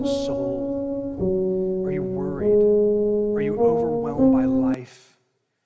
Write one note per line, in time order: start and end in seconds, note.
0.00 1.18 C#4
1.19 2.37 F#3
2.40 3.56 G#3
3.56 4.15 A#3
4.18 4.74 C4